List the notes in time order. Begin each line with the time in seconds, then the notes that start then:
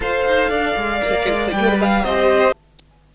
0.00 F4 A4 C5 F5
0.26 D#4
0.49 D4 D5
0.75 G#3
1.01 A#3 A#4
1.25 G#3
1.50 G3 B4 G5
1.81 F5
2.03 C4 G4 C5 D#5